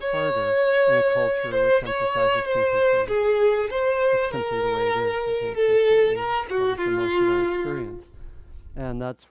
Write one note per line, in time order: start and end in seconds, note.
0.00 1.51 C#5
1.51 1.82 C5
1.86 2.45 C#5
2.45 3.07 C5
3.08 3.69 G#4
3.70 4.31 C5
4.31 5.54 A#4
5.54 6.15 A4
6.15 6.46 A#4
6.50 6.77 F#4
6.77 8.01 F4